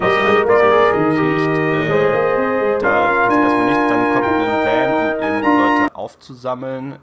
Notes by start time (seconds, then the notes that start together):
0.00 G3 G4 A#4 D#5
0.25 G#3
0.45 A#3 F4 D5
0.61 G4
0.71 G#4
0.92 D#3 D#5
1.15 G4
1.87 G#3 G#4 C5
2.13 A#3
2.36 C4
2.60 G#3
2.81 C#4 F4 A#4 F5
3.28 D4 G#5
4.21 D#4 G5
4.46 D#4
5.21 G#5
5.42 D4 F4 A#5